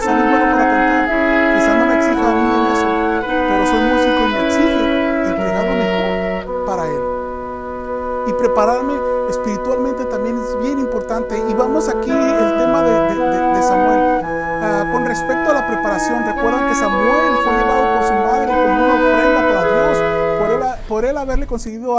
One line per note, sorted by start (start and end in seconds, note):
0.00 1.08 C4
0.00 1.08 D#4
0.00 0.54 A4
0.00 1.07 F#5
0.56 2.17 G#4
1.07 2.15 C#4
1.07 3.22 E4
1.07 2.13 E5
2.13 3.23 A3
2.13 3.21 C#5
2.13 4.27 F#5
3.21 4.32 B3
3.21 4.33 D#4
3.21 5.35 B4
4.30 5.36 C#4
4.30 5.40 E4
4.30 6.43 E5
5.36 6.44 F#3
5.36 12.06 F#4
5.36 6.44 A#4
6.43 11.27 B3
6.43 16.35 B4
6.43 12.06 D#5
11.28 12.07 A3
12.06 12.60 G#3
12.06 13.67 E4
12.06 13.14 E5
12.64 13.13 E3
13.13 14.20 B3
13.13 14.21 F#5
13.68 14.21 D#4
14.20 15.27 E3
14.20 18.49 E4
14.20 17.42 G#5
15.29 15.82 E4
15.82 16.35 D#4
16.35 16.89 C#4
16.35 18.48 C#5
16.89 17.42 B3
17.43 18.50 A3
17.43 19.01 F#5
18.48 19.57 B3
18.48 19.56 D#4
18.48 20.62 B4
19.01 20.62 E5
19.57 20.65 E3
19.57 20.67 G#4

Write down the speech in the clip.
salí bueno para cantar. Quizás no me exija a mí en eso, pero soy músico y me exige entregar lo mejor para Él. Y prepararme espiritualmente también es bien importante. Y vamos aquí el tema de, de Samuel. Ah, con respecto a la preparación, recuerdan que Samuel fue llevado por su madre como una ofrenda para Dios, por él, por él haberle conseguido